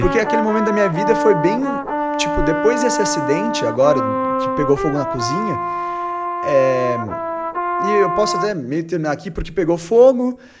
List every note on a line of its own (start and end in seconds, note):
0.00 0.23 C#4
0.25 0.47 D4
0.47 0.94 E4
0.94 1.61 D4
1.61 1.85 C#4
1.89 3.78 D4
3.83 4.75 C4
4.75 4.96 G4
4.96 5.18 E4
5.18 7.07 F4
7.09 7.54 E4
7.54 8.48 F4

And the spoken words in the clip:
Porque aquele momento da minha vida foi bem. Tipo, depois desse acidente, agora, que pegou fogo na cozinha. é, E eu posso até meio terminar aqui, porque pegou fogo.